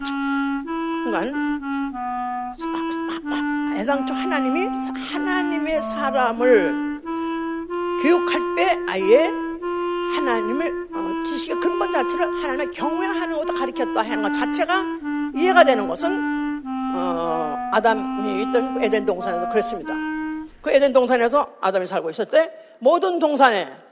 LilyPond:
\new Staff \with { instrumentName = "clarinet" } { \time 4/4 \tempo 4 = 94 cis'4 e'4 d'8 cis'8 b4 | e'4 d'4 c'2 | d'4 a4 d'4 e'4 | f'2 e'4 f'4~ |
f'4 e'4 f'2 | e'4 f'8 e'8 d'4 e'8 d'8 | c'4 d'4 c'4 b4 | c'2 ais4 dis'4 | }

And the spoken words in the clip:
그러니까 애당초 하나님이 하나님의 사람을 교육할 때 아예 하나님을 어, 지식의 근본 자체를 하나님의 경외하는 것도 가르쳤다 하는 것 자체가 이해가 되는 것은 어, 아담이 있던 그 에덴 동산에서 그랬습니다. 그 에덴 동산에서 아담이 살고 있을 때 모든 동산에